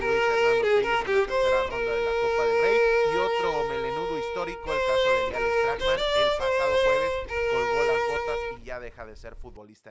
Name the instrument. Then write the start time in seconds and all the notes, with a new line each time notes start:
violin
0.00 A#4
0.63 G#4
0.83 A#4
1.06 G4
1.28 C5
1.70 A#4
4.67 C5
5.34 A#4
5.80 C5
5.97 D5
6.39 C5
7.28 A#4